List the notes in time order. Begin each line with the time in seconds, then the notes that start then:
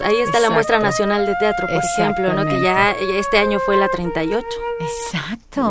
0.00 C#5
0.60 D#5
1.16 F5
2.28 D#5
2.85 C#5
3.41 C5
4.03 A#4